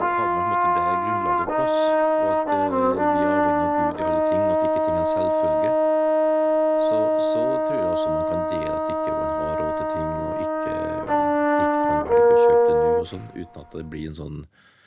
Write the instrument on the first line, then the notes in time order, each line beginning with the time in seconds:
trombone
0.00 F4
1.48 D#4
2.46 D4
2.70 C4
2.96 D4
3.94 D#4
11.07 D4
12.06 A#3